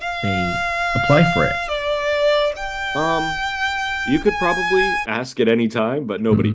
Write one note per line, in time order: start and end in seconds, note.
0.00 1.68 F5
1.68 2.53 D5
2.55 4.24 G5
4.25 5.06 G#5